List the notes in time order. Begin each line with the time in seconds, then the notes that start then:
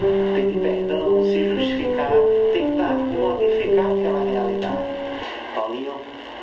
0.00 G3
0.52 F#3
1.04 G3
1.56 C4
1.82 B3
2.09 A3
2.59 D4
2.87 C4
3.14 B3
3.37 A3
3.66 G3
4.69 C#4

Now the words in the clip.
pedir perdão, se justificar, tentar modificar aquela realidade. Paulinho,